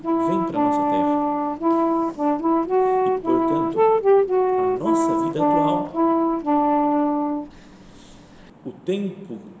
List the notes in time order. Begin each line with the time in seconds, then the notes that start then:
0.00 E4
0.51 D4
1.58 E4
2.15 D4
2.40 E4
2.65 F#4
3.20 E4
3.74 A4
4.00 G4
4.25 F#4
4.79 E4
5.34 D4
5.91 E4
6.42 D4